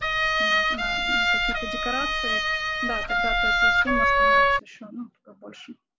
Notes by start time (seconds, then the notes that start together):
0.01 D#5
0.77 F5
1.54 D#5
3.08 F5
3.86 C#5